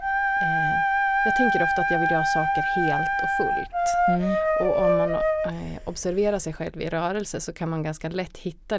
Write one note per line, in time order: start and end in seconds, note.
0.00 3.69 G5
3.72 4.18 F5
4.18 4.63 D#5
4.63 5.07 D5
5.07 5.53 D#5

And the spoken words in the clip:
eh, jag tänker ofta att jag vill göra saker helt och fullt. Mm. Och om man eh, observerar sig själv i rörelse så kan man ganska lätt hitta